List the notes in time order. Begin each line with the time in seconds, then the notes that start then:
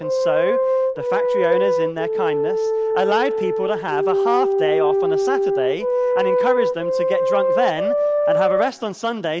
0.00 C5
0.95 B4
1.96 A4
3.87 G4
5.78 B4
6.77 C5
7.76 D5